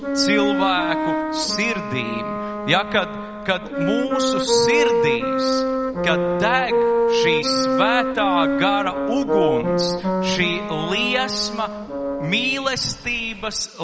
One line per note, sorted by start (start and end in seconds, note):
0.00 0.74 C#4
0.76 1.47 D#4
1.47 3.69 G#3
3.69 4.06 C#4
4.09 4.46 C4
4.46 5.19 A#3
5.19 5.93 C4
5.94 6.68 F3
6.68 7.41 A#3
7.41 8.14 C4
8.14 8.88 C#4
8.89 9.26 C#3
9.26 9.62 D#3
9.62 9.99 F3
10.02 10.39 F#3
10.39 11.86 G#3
11.86 12.60 C#3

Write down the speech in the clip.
cilvēku sirdīm. Ja, kad, kad mūsu sirdīs, kad deg šī svētā gara uguns, šī liesma, mīlestības